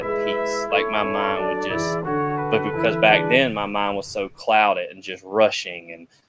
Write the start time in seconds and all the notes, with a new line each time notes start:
0.00 G#3 E4 B4 E5
0.69 A3 A4 C#5
1.03 C#4
1.35 F#3 D4 D5
1.68 E3 E4 G#4
2.04 D3 F#4 A4 C#5
2.37 B4
2.74 E3 E4
3.06 D4 G#4